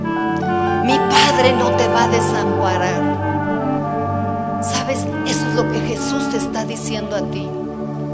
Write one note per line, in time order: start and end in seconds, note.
0.02 0.44 E4
0.44 0.86 F4
0.86 1.27 G4
1.27 2.94 F4
2.94 3.15 D4
3.18 3.38 D#4
3.38 3.59 D4
3.59 3.80 C4
3.81 5.08 A#3
5.09 5.92 D#4
5.92 6.54 C#4